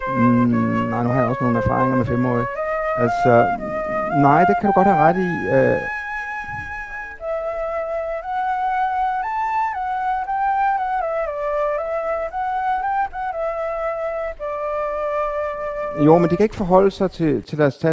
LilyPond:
\new Staff \with { instrumentName = "flute" } { \time 4/4 \tempo 4 = 117 c''4 cis''4 dis''8 cis''8 c''4 | cis''4 dis''4 f''4 dis''4 | f''4 g''4 gis''2~ | gis''2 e''2 |
fis''2 a''4 fis''4 | g''4 fis''8 e''8 d''4 e''4 | fis''4 g''8 fis''8 e''2 | d''1 | }